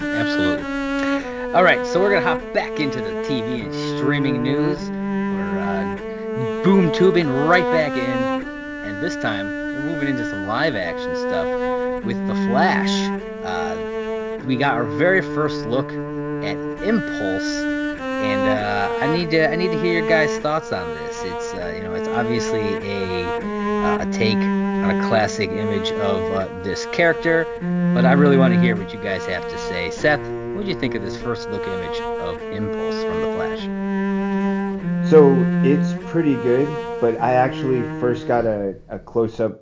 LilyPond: \new Staff \with { instrumentName = "cello" } { \time 4/4 \tempo 4 = 50 d'8 cis'8 b4 a4 d4 | g4 a4 b8 c'8 d'4~ | d'4 b4 g4 a4 | d2 d'4 c'8 ais8 |
a4 ais4 a4 ais8 gis8 | g4 a4 ais4 f4 | ais4 ais,4 ais4 a4 | g4 f4 ais4 dis4 | }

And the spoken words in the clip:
absolutely. All right, so we're gonna hop back into the TV and streaming news. We're uh, boom tubing right back in, and this time we're moving into some live action stuff with The Flash. Uh, we got our very first look at Impulse and uh, I need to I need to hear your guys' thoughts on this. It's uh, you know it's obviously a uh, a take on a classic image of uh, this character, but I really want to hear what you guys have to say. Seth, what do you think of this first look image of Impulse from The Flash? So it's pretty good, but I actually first got a, a close up